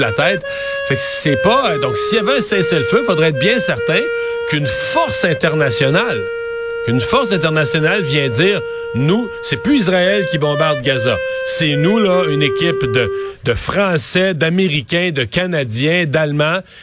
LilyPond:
\new Staff \with { instrumentName = "clarinet" } { \time 4/4 \tempo 4 = 144 ais'8 c''8 cis''2 c''4 | gis'2 ais'2 | c''4 ais'2 c''4~ | c''4 ais'2.~ |
ais'1~ | ais'1 | c''4 d''4 c''2 | b'4 g'2. | }